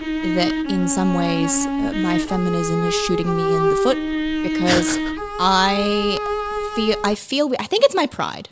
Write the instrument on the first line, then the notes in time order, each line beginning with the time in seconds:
viola
0.00 D#4
0.64 C#4
1.92 D#4
2.28 G#4
3.25 G4
3.89 D#4
5.16 G#4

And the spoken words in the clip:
that in some ways uh, my feminism is shooting me in the foot because I feel I feel I think it's my pride.